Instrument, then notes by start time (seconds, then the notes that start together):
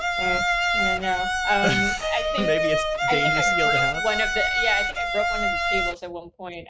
violin
0.00 F5
1.01 F#5
2.00 D#5
2.97 F5
3.93 F#5
4.94 F5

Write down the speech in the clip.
Uh, I don't know. Um, I think maybe it's dangerous skill to have. One of the yeah, I think I broke one of the tables at one point.